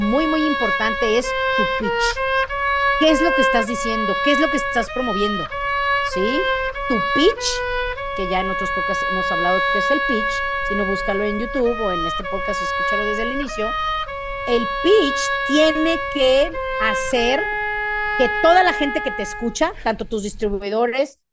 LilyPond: \new Staff \with { instrumentName = "oboe" } { \time 4/4 \tempo 4 = 98 cis''2 c''4 ais'8 c''8 | cis''4 c''4 cis''2 | dis''4 cis''4 c''4 cis''4 | b'4 cis''2.~ |
cis''2. dis''4 | cis''2 dis''4 cis''4~ | cis''2. c''4 | gis'1 | }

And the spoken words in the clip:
muy, muy importante es tu pitch. ¿Qué es lo que estás diciendo? ¿Qué es lo que estás promoviendo? ¿Sí? Tu pitch, que ya en otros podcasts hemos hablado que es el pitch, si no búscalo en YouTube o en este podcast, escúchalo desde el inicio. El pitch tiene que hacer que toda la gente que te escucha, tanto tus distribuidores